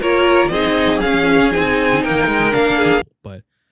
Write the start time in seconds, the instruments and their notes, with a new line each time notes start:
0.00 cello A#3, viola F4, violin A#4 C#5
0.48 cello C4, viola D#4, violin G#4 D#5
1.00 viola C#4, cello C#4, violin F5
1.50 cello C4, viola D#4, violin G#5
2.03 cello A#3, violin A#4 G5
2.27 cello G#3
2.50 cello A#3, viola D4, violin F5
2.77 violin G#4